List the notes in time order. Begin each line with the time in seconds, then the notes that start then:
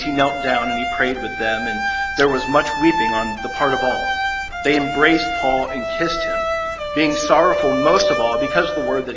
0.00 F5
1.14 G5
2.27 A5
3.37 G5
4.51 F5
5.67 E5
6.78 D5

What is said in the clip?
he knelt down and he prayed with them, and there was much weeping on the part of all. They embraced Paul and kissed him, being sorrowful most of all because of the word that